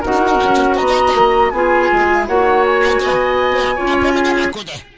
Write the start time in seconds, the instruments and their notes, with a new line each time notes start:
0.00 bassoon D#4, clarinet F#4, oboe A#4, flute F#5
0.42 bassoon C#4
0.76 bassoon B3, oboe D#5, flute A#5
1.13 bassoon A#3
1.50 bassoon B3, clarinet F4, oboe G#4, flute G#5
1.92 bassoon G#3
2.26 bassoon A#3, clarinet F#4, oboe C#5, flute F#5
2.65 flute G#5
3.02 bassoon B3, oboe D#5
3.75 bassoon C#4, clarinet F4, oboe C#5
4.15 oboe G#4